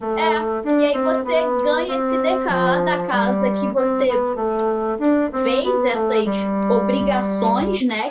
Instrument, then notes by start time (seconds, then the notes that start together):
bassoon
0.00 A3
0.64 D4
0.93 C4
1.24 B3
1.87 C4
2.49 F3
3.11 G3
3.75 C4
4.08 B3
4.35 A3
4.99 D4
5.32 C4
5.63 B3
5.92 A3
6.24 G3